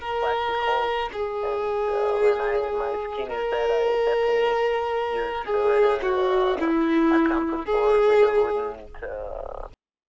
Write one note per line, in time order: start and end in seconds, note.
0.00 1.09 A#4
1.13 3.28 G#4
3.28 5.44 A#4
5.44 5.99 G#4
6.02 6.57 F#4
6.60 7.65 E4
7.65 8.74 G#4